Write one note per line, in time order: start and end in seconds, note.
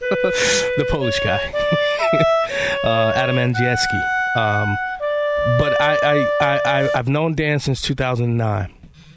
0.01 1.00 B4
1.00 1.50 C#5
1.52 1.98 D5
1.98 2.48 E5
2.49 3.49 C#5
3.53 4.99 F#5
4.99 6.99 D5